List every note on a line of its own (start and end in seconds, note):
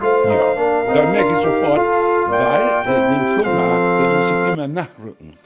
0.00 0.56 A3
0.00 0.28 F4
0.00 0.59 C5
0.00 2.31 F5
0.28 0.56 D#4
0.56 0.85 A#3
0.56 0.85 D4
0.56 1.71 A#4
0.87 1.14 C4
0.87 1.16 D#4
1.14 1.42 D4
1.14 1.42 F4
1.42 1.72 D#4
1.42 1.71 G4
1.71 2.28 F4
1.71 2.85 F4
1.71 2.28 A4
2.28 2.85 A#3
2.28 2.85 D5
2.28 3.43 G5
2.85 3.45 C4
2.85 3.42 E4
2.85 3.14 C5
3.16 3.45 G4
3.43 4.55 F3
3.43 4.55 C4
3.43 4.55 A4
3.43 4.55 F5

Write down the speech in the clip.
Ja, da merke ich sofort, weil äh, den Flohmarkt, den muss ich immer nachrücken.